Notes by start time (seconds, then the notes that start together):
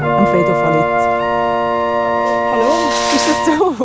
0.00 A#3 F4 D5 F5
1.19 A#5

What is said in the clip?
Fredo Fallett. Hallo, Hallo, ist das so?